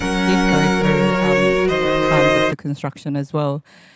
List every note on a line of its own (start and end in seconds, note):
0.00 1.69 F#3
0.00 0.83 C#4
0.00 1.68 A#4
0.00 0.83 F#5
0.83 2.53 F#4
0.83 1.67 C#5
1.67 2.53 D#3
1.67 2.52 C5
1.67 2.52 D#5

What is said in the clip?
did go through um, at the times of the construction as well.